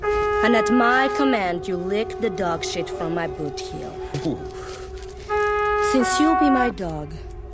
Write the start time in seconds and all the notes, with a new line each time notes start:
0.02 G#4
1.40 F#4
5.28 G#4
6.00 F#4